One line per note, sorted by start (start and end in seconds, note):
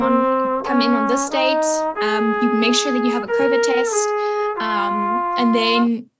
0.00 0.64 C4
0.66 1.31 C#4
1.31 1.95 D#4
1.95 3.26 G#4
3.28 3.91 A#4
3.91 4.56 G#4
4.56 5.86 F4